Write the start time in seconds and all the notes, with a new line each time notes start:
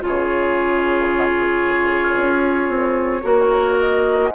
0.00 C#3 F4 G#4 C#5
2.16 C#4
2.68 C4
3.22 A#3 F#4 A#4
3.79 D#5